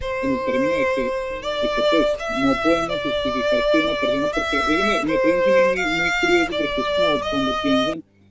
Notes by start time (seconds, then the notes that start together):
0.01 C5
1.42 D5
2.19 E5
2.88 D5
4.32 E5
5.07 C5
5.76 F5
6.51 D5
7.22 D#5